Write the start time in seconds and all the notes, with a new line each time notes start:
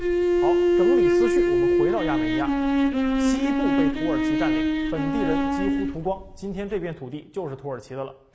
0.00 F4
1.97 D#4
2.45 C#4
2.92 C4
3.43 C#4
3.95 D#4
4.94 C#4